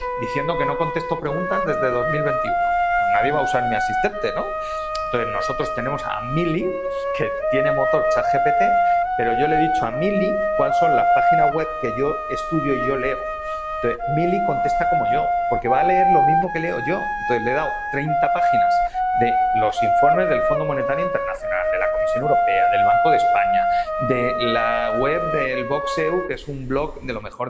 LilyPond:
\new Staff \with { instrumentName = "flute" } { \time 4/4 \tempo 4 = 73 b'4. cis''8 dis''4 f''4 | fis''4 dis''2. | cis''4 dis''4 f''4 fis''4 | dis''4 f''4 dis''2~ |
dis''4 f''2 g''4 | gis''2 f''4 fis''4 | f''8 dis''8 cis''4 dis''4 f''4~ | f''4 dis''2 cis''4 | }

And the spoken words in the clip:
diciendo que no contesto preguntas desde 2021. Pues nadie va a usar mi asistente, ¿no? Entonces nosotros tenemos a Mili, que tiene motor ChatGPT, pero yo le he dicho a Mili cuáles son las páginas web que yo estudio y yo leo. Entonces, Mili contesta como yo, porque va a leer lo mismo que leo yo. Entonces, le he dado 30 páginas de los informes del Fondo Monetario Internacional, de la Comisión Europea, del Banco de España, de la web del Boxeu, que es un blog de lo mejor